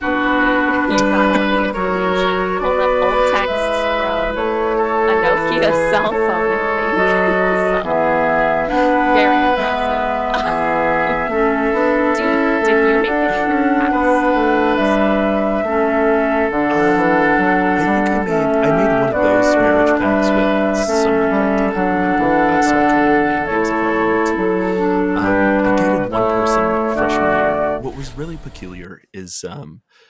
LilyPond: <<
  \new Staff \with { instrumentName = "flute" } { \time 4/4 \tempo 4 = 69 b'2 cis''4 d''4 | e''4 cis''4 b'4 cis''4 | dis''4 e''4 fis''4 e''4~ | e''2. fis''4~ |
fis''4 e''2 fis''4~ | fis''4 e''4 d''4 e''4~ | e''4 fis''2 cis''4 | a'4 b'4 cis''4 d''4 | }
  \new Staff \with { instrumentName = "oboe" } { \time 4/4 fis'4 b'4 ais'4 b'4~ | b'4. a'4 gis'8 a'4~ | a'4 gis'4 b'2 | gis'4 a'2. |
b'2 a'2~ | a'4. g'8 fis'4 b'4 | a'1~ | a'4 g'8 fis'8 e'4 fis'4 | }
  \new Staff \with { instrumentName = "clarinet" } { \time 4/4 d'2 fis'2 | e'1 | fis'4 b4 d'4 b4~ | b4 cis'8 d'8 e'8 cis'8 d'4~ |
d'2 cis'4 d'4~ | d'4 cis'4 d'2 | cis'4 d'2 e'4~ | e'8 d'4. a2 | }
  \new Staff \with { instrumentName = "bassoon" } { \time 4/4 b4 g4 fis4 b4 | gis4 a4 e4 a8 gis8 | fis4 e4 b4 gis4 | e4 a8 b8 cis'8 a8 d'8 cis'8 |
b8 a8 g4 a4 d8 e8 | fis8 g8 a4 b8 a8 g4 | a8 g8 fis8 e8 d4 a4 | fis4 g4 a4 d4 | }
>>